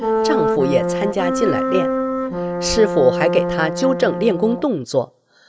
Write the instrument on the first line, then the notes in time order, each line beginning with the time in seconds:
bassoon
0.00 A3
0.57 F3
1.15 C4
2.30 F3